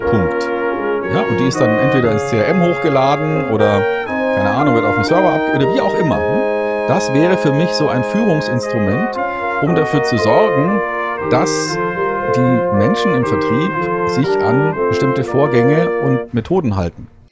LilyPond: <<
  \new Staff \with { instrumentName = "trumpet" } { \time 4/4 \tempo 4 = 118 ais'2 cis''4 dis''4 | f''2. g''4 | gis''4 f''4 g''4 ais''4 | gis''1~ |
gis''4 dis''4 f''4 dis''4~ | dis''4 d''4 c''2~ | c''4 d''4 c''2 | ais'4 c''4 d''2 | }
  \new Staff \with { instrumentName = "horn" } { \time 4/4 f'2 ais'4 c''4 | cis''1 | c''4 ais'2. | c''1~ |
c''2~ c''8 ais'8 a'8 ais'8 | c''4 ais'2 a'8 ais'8 | c''4. ais'4. a'4 | g'4 f'2. | }
  \new Staff \with { instrumentName = "trombone" } { \time 4/4 cis'2. fis'4 | gis'2. ais'4 | dis'4 f'4 dis'2~ | dis'1~ |
dis'4 gis'8 fis'8 f'4 fis'4 | f'2 g'4 f'4~ | f'2 g'4 f'4 | d'4 c'4 ais2 | }
  \new Staff \with { instrumentName = "tuba" } { \time 4/4 ais4. gis8 fis8 f8 dis4 | cis2 cis'8 c'8 ais4 | c'4 d'4 dis'4 g4 | gis1~ |
gis2 cis'4 c'8 ais8 | a4 ais4 dis4 f8 g8 | a8 f8 ais4 dis4 f4 | g4 a4 ais2 | }
>>